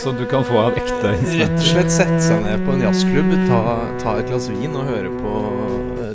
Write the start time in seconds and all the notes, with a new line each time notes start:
0.00 B3
1.25 E3
2.43 F#3
3.63 B2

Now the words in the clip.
som du kan få av ekte instrumenter. Rett og slett sette seg ned på en jazzklubb, ta, ta et glass vin og høre på uh,